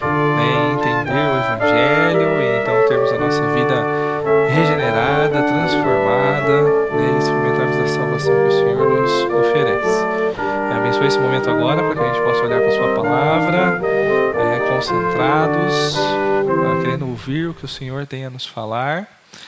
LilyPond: <<
  \new Staff \with { instrumentName = "trumpet" } { \time 4/4 \tempo 4 = 113 d''4. a''8 g''4 f''4 | e''4. d''2~ d''8 | e''4 g''4 fis''4 e''4~ | e''8 d''2.~ d''8~ |
d''8 c''4 d''2 ais'8~ | ais'2 c''8 d''4 dis''8~ | dis''8 f''4. dis''4 d''4 | c''4 d''4 b'4 c''4 | }
  \new Staff \with { instrumentName = "horn" } { \time 4/4 a'2 e''4 d''4~ | d''4 cis''4 a'2~ | a'2~ a'8 fis'8 b'4 | a'4 fis'2~ fis'8 g'8~ |
g'4 f'4 g'8 a'4 g'8~ | g'2 a'8 ais'4.~ | ais'4. a'8 g'4 f'8 g'8 | a'2 g'2 | }
  \new Staff \with { instrumentName = "trombone" } { \time 4/4 f'2 e'4 a'4 | ais'4 a'8 g'8 fis'2 | cis'8 d'8 e'8 cis'8 d'2 | cis'4 a2~ a8 ais8~ |
ais8 c'4 ais4 a4 d'8~ | d'4. dis'4 f'4 ais8 | c'8 d'4 c'8 ais8 c'8 d'8 dis'8 | f'4 fis'4 d'4 c'4 | }
  \new Staff \with { instrumentName = "tuba" } { \time 4/4 d4 d'4 cis'4 d'4 | g4 a4 d2 | a8 b8 cis'8 a8 d'8 b16 d16 g4 | a4 d2~ d8 g8~ |
g8 a4 ais4 fis4 g8~ | g4. dis4 ais4 g8~ | g8 d8 dis8 f8 g8 a8 ais4 | f8 dis8 d4 g4 e4 | }
>>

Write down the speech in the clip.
né? e entender o Evangelho e então termos a nossa vida regenerada, transformada, né, e experimentarmos da salvação que o Senhor nos oferece. É, abençoe esse momento agora para que a gente possa olhar para a Sua palavra, é, concentrados, ah, querendo ouvir o que o Senhor tem a nos falar,